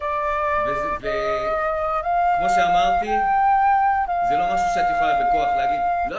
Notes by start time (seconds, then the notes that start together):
0.00 D5
1.02 D#5
2.02 F5
3.05 G5
4.06 F5